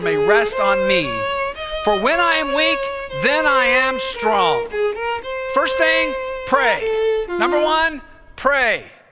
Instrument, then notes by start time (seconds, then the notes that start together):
violin
0.00 G#4
0.51 C5
1.02 C#5
1.55 D#5
2.10 C#5
3.09 C5
4.14 A#4
4.71 G#4
4.95 A#4
5.23 C5
6.53 A#4
6.79 A4
7.27 F4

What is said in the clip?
may rest on me. For when I am weak, then I am strong. First thing, pray. Number one, pray.